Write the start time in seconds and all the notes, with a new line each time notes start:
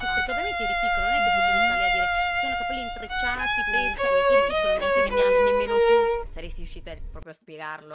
0.00 F#5
0.28 F5
3.08 F#5
3.38 G#5
3.98 C#5
4.49 D#5
4.80 C#5
5.10 B4
5.66 A#4